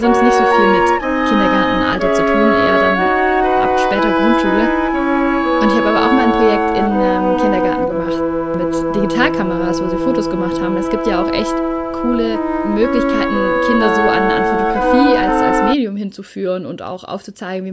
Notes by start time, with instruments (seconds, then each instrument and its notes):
0.00 bassoon A#3, clarinet F#4, oboe C#5, flute F#5
0.50 clarinet F4, flute A#5
0.99 bassoon C4, clarinet D#4, oboe D#5, flute G#5
1.97 bassoon C#4, clarinet G#4, oboe C#5, flute E5
2.95 bassoon D#4, clarinet F#4, flute F#5
3.43 oboe B4
3.93 clarinet E4, bassoon E4, flute G#5
4.42 bassoon D#4
4.92 bassoon C#4, oboe C#5
5.42 bassoon B3
5.92 bassoon A3, flute F#5
6.86 bassoon B3, clarinet D#4, oboe B4
7.86 bassoon E3, clarinet E4, flute G#5
10.82 bassoon E4
12.32 bassoon D#4
12.80 bassoon C#4, oboe C#5
13.31 bassoon B3
13.78 bassoon A3, flute F#5
14.74 bassoon B3, clarinet D#4, oboe B4
15.25 bassoon C4, oboe A4